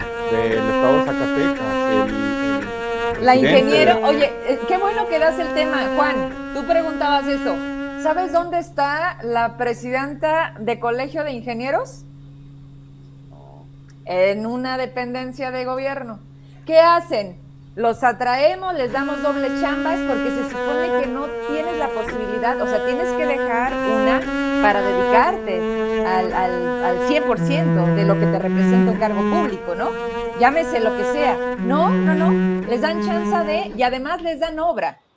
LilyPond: \new Staff \with { instrumentName = "cello" } { \time 4/4 \tempo 4 = 57 ais8 c'8 cis'8 c'8 cis'8 ais8 a4 | ais4 c'4 cis'2 | cis1~ | cis1~ |
cis2 cis'4. b8 | ais4 b4. c'8 cis'8 b8 | a4 b4 e4 fis8 gis8 | ais4 b4 fis4 gis4 | }